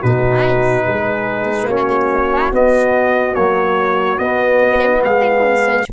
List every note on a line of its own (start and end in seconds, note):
0.00 0.86 B2
0.00 1.69 D#4
0.00 0.83 F#4
0.00 1.69 B4
0.86 1.68 G#3
0.86 1.65 G#4
1.65 2.51 A#3
1.65 2.52 C#4
1.65 4.99 F#4
1.65 2.52 C#5
2.52 3.35 B3
2.52 3.36 B3
2.52 3.34 D#5
3.34 4.20 F#3
3.34 4.18 A#3
3.34 4.18 C#5
4.18 5.02 B3
4.18 5.85 B3
4.18 5.01 D#5
5.02 5.85 G#3
5.02 5.85 G#4
5.02 5.85 F5